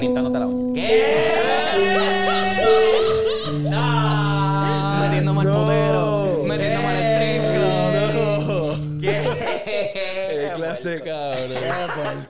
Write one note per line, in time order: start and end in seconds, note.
0.00 0.86 B3
0.86 1.71 A3
1.71 2.57 G3
2.62 3.43 A3
3.43 9.43 D3